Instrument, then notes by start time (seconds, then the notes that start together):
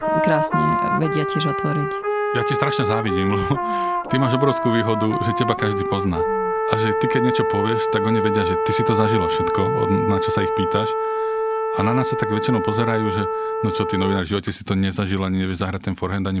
trombone
0.01 D#4
0.50 F4
1.03 G4
2.02 G#4
3.07 G4
3.54 F4
4.08 E4
5.09 F4
5.58 G4
6.14 A4